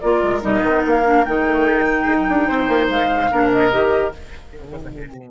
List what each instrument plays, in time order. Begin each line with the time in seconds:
0.00 bassoon A#3, clarinet F4, oboe A#4, flute D5
0.23 bassoon G#3
0.41 bassoon G3, clarinet D#4, flute D#5
0.62 bassoon D#3
0.86 bassoon A#3, flute F5
1.04 clarinet D4
1.24 bassoon D#3, clarinet D#4, flute G5
2.06 bassoon D#4
2.29 bassoon D4
2.47 bassoon C4, oboe C5
2.68 bassoon A#3
2.88 bassoon G#3, flute F5
3.31 bassoon A#3, clarinet D4, oboe A#4
3.51 flute D#5
3.70 bassoon D#3, clarinet G4